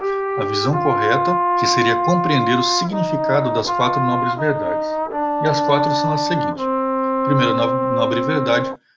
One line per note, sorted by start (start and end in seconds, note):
0.00 0.72 G4
0.72 2.91 F4
2.91 3.65 D#4
3.66 4.37 F4
4.37 5.10 D#4
5.11 6.56 D4
6.56 8.76 C4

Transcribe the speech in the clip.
A visão correta, que seria compreender o significado das quatro nobres verdades. E as quatro são as seguintes. Primeira nobre verdade,